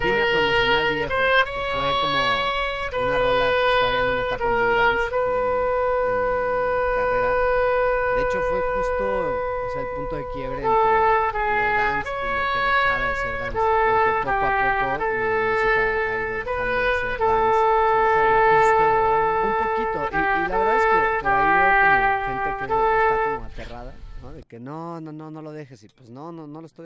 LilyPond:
\new Staff \with { instrumentName = "oboe" } { \time 4/4 \tempo 4 = 82 ais'4. c''8 cis''2 | b'2 ais'4 b'4~ | b'1~ | b'2~ b'8 a'4 gis'8~ |
gis'8 cis''2 a'4 g'8~ | g'8 a'2 b'4 a'8~ | a'2.~ a'8 g'8 | a'4 g'2 a'4 | }